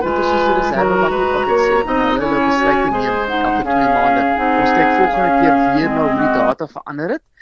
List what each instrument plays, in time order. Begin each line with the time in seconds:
0.00 bassoon G#3, clarinet F4, oboe B4, flute G#5
0.73 bassoon F#3, clarinet F#4, oboe A#4, flute A#5
1.08 bassoon G#3, oboe B4
1.47 bassoon A#3, oboe C#5
1.83 bassoon C4, clarinet D#4, oboe D#5
2.18 bassoon C#4, clarinet E4, oboe C#5, flute G#5
2.56 clarinet F#4
2.90 bassoon G#3, clarinet G#4, oboe C5
3.27 clarinet D#4, flute F#5
3.63 bassoon C#4, clarinet C#4, oboe G#4, flute F5
4.35 bassoon C4, clarinet D#4, flute F#5
5.06 bassoon C#4, clarinet C#4, flute F5
5.80 bassoon G#3, clarinet C4, flute D#5
6.16 oboe F#4